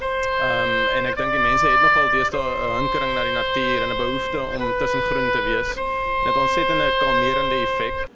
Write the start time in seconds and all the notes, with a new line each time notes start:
0.00 C5
1.15 D5
2.31 C5
4.58 B4
5.76 C5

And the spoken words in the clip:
Ehm um, en ek dink die mense het nogal deesdae 'n hinkering na die natuur en 'n behoefte om tussen groen te wees. Dit ontsettend 'n kalmerende effek.